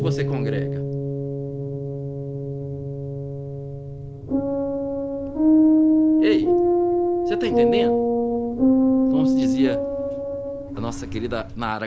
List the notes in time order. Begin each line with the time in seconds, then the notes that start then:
0.00 C#3
4.30 C#4
5.35 D#4
6.45 F4
7.50 A#3
8.59 C4
9.62 C#4